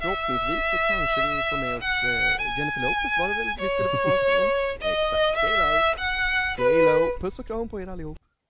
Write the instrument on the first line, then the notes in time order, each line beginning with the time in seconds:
violin
0.00 E5
1.81 F#5
2.38 G#5
3.57 C#5
4.81 D#5
5.35 E5
5.97 F#5
6.57 B4